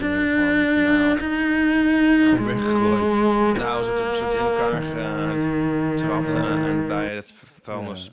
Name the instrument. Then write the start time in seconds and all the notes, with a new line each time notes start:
cello
0.00 D4
1.19 D#4
2.38 G#3
3.57 A#3
4.72 D#3